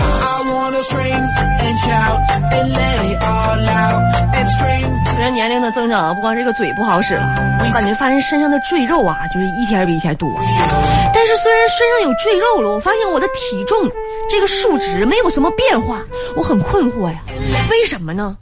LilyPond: \new Staff \with { instrumentName = "flute" } { \time 4/4 \tempo 4 = 112 c''2 g''4 a''4 | g''8 f''8 e''2 f''4 | g''4 a''2 g''4~ | g''1~ |
g''2. a''4 | g''4 f''4 e''4 d''4 | c''4 b'4 a'4 g'4 | a'2 b'2 | }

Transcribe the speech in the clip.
All eyes on us. I wanna scream and shout and let it all out and scream. 随着年龄的增长啊，不光这个嘴不好使了，我感觉发现身上的赘肉啊，就是一天比一天多。但是虽然身上有赘肉了，我发现我的体重这个数值没有什么变化，我很困惑呀，为什么呢？